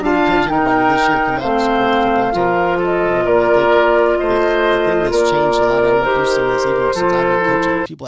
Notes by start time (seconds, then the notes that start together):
0.00 D4 F4 F5 A5
0.48 D#4 A#4 G5
1.40 A3 C4 C5 F5
2.32 F3 F4 A#4
2.77 A4
2.83 D#5
3.25 A#3 A#4 D5
4.17 A3 C5 D#5
5.10 A#3 A#4 D5
6.01 D#3 G4 C5
6.94 F3 F4 A4
7.39 E4